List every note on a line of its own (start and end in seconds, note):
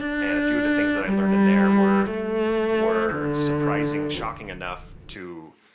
0.00 1.03 D4
1.07 2.06 G3
2.06 3.09 A3
3.11 4.15 D3